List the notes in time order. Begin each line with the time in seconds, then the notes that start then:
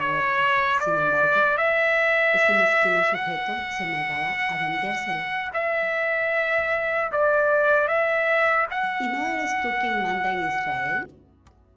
0.00 C#5
0.79 D5
1.57 E5
3.14 F#5
5.53 E5
7.12 D5
7.87 E5
8.71 F#5